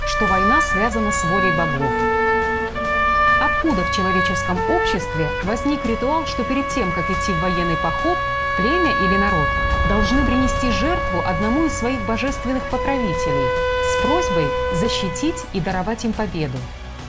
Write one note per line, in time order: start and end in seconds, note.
0.00 0.91 D5
0.91 1.79 C#5
1.79 2.70 A4
2.74 3.64 D5
3.64 4.55 C#5
4.55 4.98 A4
4.98 5.43 B4
5.45 12.72 C#5
12.73 15.45 B4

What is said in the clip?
что война связана с волей богов? Откуда в человеческом обществе возник ритуал, что перед тем, как идти в военный поход, племя или народ должны принести жертву одному из своих божественных покровителей с просьбой защитить и даровать им победу?